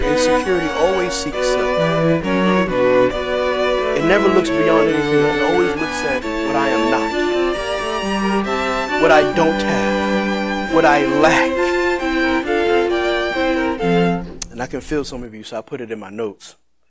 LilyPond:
<<
  \new Staff \with { instrumentName = "violin" } { \time 4/4 \tempo 4 = 135 fis''2. d''4~ | d''4 cis''4 b'4 d''4~ | d''4 e''4 cis''4 fis''4~ | fis''4 gis''4 a''2~ |
a''4 ais''2 a''4~ | a''8 g''2.~ g''8~ | g''2 a''4 g''4 | f''4 g''2 f''4 | }
  \new Staff \with { instrumentName = "violin" } { \time 4/4 b'4 cis''2 b'4~ | b'4 ais'4 fis'4 b'4~ | b'2 a'2~ | a'4 b'4 cis''2 |
d''2~ d''8 ais'8 e''4 | d''4 b'2. | c''2.~ c''8 ais'8 | a'4 d''4 c''8 ais'8 a'4 | }
  \new Staff \with { instrumentName = "viola" } { \time 4/4 dis'4 cis'2 fis'4 | g'8 e'8 cis'8 d'16 e'16 d'4 fis'4~ | fis'4 e'2 d'4~ | d'2 e'2 |
f'4 g'2. | fis'4 d'2. | e'2 f'4 e'4 | f'2 e'4 c'4 | }
  \new Staff \with { instrumentName = "cello" } { \time 4/4 b4 ais2 b4 | e4 fis4 b,4 b4~ | b8 a8 gis4 a4 d4 | d'8 cis'8 b4 a2 |
d'8 c'8 ais8 a8 g4 c'4 | d'4 g2. | c'2 f'4 c'4 | d'8 c'8 ais4 c'4 f4 | }
>>